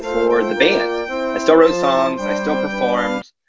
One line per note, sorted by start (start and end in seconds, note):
0.00 0.54 A3
0.00 0.55 C5
0.00 0.29 F5
0.06 1.08 F4
0.29 1.60 G5
0.54 1.07 A#3
0.54 1.08 D5
1.07 1.61 C4
1.07 1.61 E4
1.07 2.68 C5
1.60 2.18 F3
1.60 1.90 F4
1.60 2.13 A5
1.90 2.16 E4
2.17 3.22 G3
2.17 2.42 D4
2.17 2.96 G5
2.42 2.68 C4
2.69 3.22 D4
2.69 3.22 B4
2.96 3.22 F5